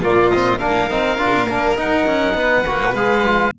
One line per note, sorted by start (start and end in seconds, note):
0.00 0.59 A#2
0.00 0.31 A#3
0.00 0.58 F4
0.00 0.30 D5
0.30 0.59 C4
0.30 0.58 D#5
0.58 0.90 A#3
0.58 0.88 D4
0.58 2.34 A#4
0.58 1.76 F5
0.88 1.18 C4
0.88 1.18 D#4
1.18 1.47 D4
1.18 1.48 F4
1.48 1.78 A#3
1.48 1.76 D4
1.76 2.64 D#4
1.76 2.06 D#4
1.76 2.95 F#5
2.06 2.34 C#4
2.34 2.63 B3
2.34 3.51 B4
2.65 2.93 A#3
2.65 2.95 F#4
2.93 3.51 G#3
2.93 3.25 G#4
2.93 3.51 F5
3.25 3.51 F4